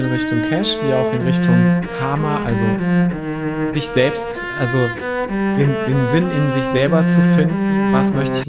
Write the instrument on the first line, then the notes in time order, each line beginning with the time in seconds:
cello
0.00 D#4
0.60 A3
1.20 F3
1.84 A#3
2.16 G#3
2.49 G3
2.79 F3
3.12 D#3
3.74 A#3
4.35 F4
4.99 B3
5.28 G3
5.65 A3
5.91 B3
6.21 C4
6.86 F3
7.50 G3
8.11 C3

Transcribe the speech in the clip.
in Richtung Cash wie auch in Richtung Karma, also sich selbst, also den, den Sinn in sich selber zu finden. Was möchte ich